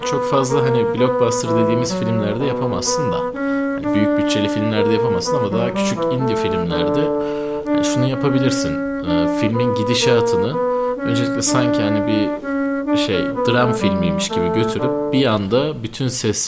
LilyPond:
\new Staff \with { instrumentName = "bassoon" } { \time 4/4 \tempo 4 = 126 b4 ais4 b4 e4 | fis4 b,4 b4 cis'4 | d'2 ais4 b8 fis8 | g8 e8 a4 d2 |
d'4 cis'2 d'4 | b4 ais4 b4 cis'4 | d'2 cis'4 d'8 cis'8 | b8 a8 g4 a4 d4 | }